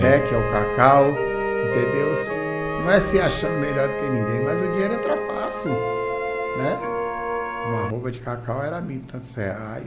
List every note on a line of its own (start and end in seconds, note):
0.00 1.13 G#3
0.00 1.13 G#4
0.00 1.12 C5
0.00 5.65 D#5
1.12 2.26 G3
1.12 1.68 A#4
1.12 2.26 A#4
1.68 2.25 C5
2.26 3.39 D#3
2.26 2.82 G#4
2.26 3.40 C#5
2.83 3.37 G4
3.37 5.65 G#3
3.37 5.63 G#4
3.37 6.77 C5
5.65 6.78 A3
5.65 7.90 F4
5.65 6.78 F5
6.77 7.90 A#3
6.77 7.90 A#4
6.77 7.90 C#5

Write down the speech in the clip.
né? que é o cacau. Entendeu? Não é se achando melhor do que ninguém, mas o dinheiro entra fácil. Né? Uma roupa de cacau era mil tantos reais.